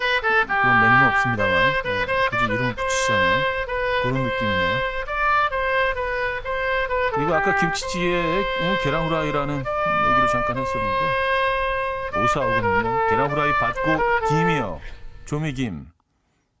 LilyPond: \new Staff \with { instrumentName = "oboe" } { \time 4/4 \tempo 4 = 131 b'8 a'8 g'2 c''4 | b'8 c''8 d''8 b'8 c''2 | b'4 c''2 d''4 | c''4 b'4 c''4 b'8 a'8 |
g'4 c''2.~ | c''4 d''2 c''4~ | c''2~ c''8 d''8 c''8 ais'8 | a'4 d''4 c''8 ais'8 a'4 | }